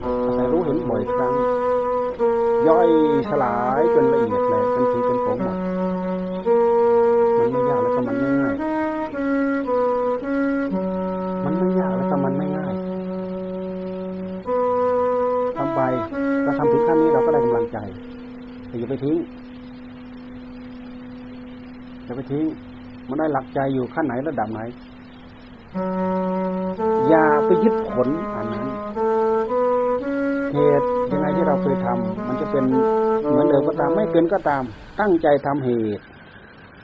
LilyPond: \new Staff \with { instrumentName = "bassoon" } { \time 4/4 \tempo 4 = 56 b,4 b4 ais4 gis8 ais8 | b4 fis4 ais4 b8 cis'8 | dis'8 cis'8 b8 cis'8 fis2~ | fis4. b4 e'8 cis'8 ais8~ |
ais8 b2.~ b8~ | b1 | fis4 a4 gis4 a8 b8 | cis'8 b8 fis4 gis8 a8 d8 e8 | }